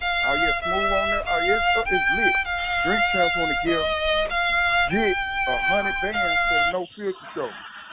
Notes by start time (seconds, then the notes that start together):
0.00 F5
0.61 E5
1.26 F5
1.85 G5
2.44 F5
3.66 D#5
4.30 F5
4.89 G5
6.12 F5